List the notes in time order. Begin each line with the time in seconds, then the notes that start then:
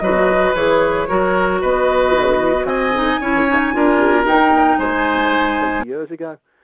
0.00 F#3 F#4 B4 D#5
0.54 E3 G#4 C#5
1.08 F#3 F#4 A#4
1.61 B3 B4 D#5
2.64 C4 D#5 G#5
2.94 D#4
3.20 C#4 E4 C#5
3.48 D#4
3.73 D4 F4 A#4
4.24 D#4 G5
4.78 G#3 C5 G#5